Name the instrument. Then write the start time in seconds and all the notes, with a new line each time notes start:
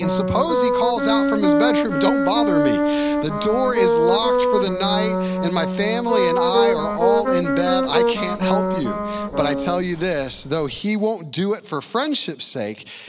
bassoon
0.00 F#3
0.46 B3
0.96 C#4
1.40 D4
1.88 C#4
2.33 D4
3.28 G#3
3.73 A#3
4.20 B3
4.64 F#3
6.06 B3
6.51 A#3
6.77 G#3
6.99 A#3
7.23 C4
7.42 C#4
7.64 C4
7.92 A#3
8.14 G#3
8.38 F#3
8.82 G#3
9.31 C#3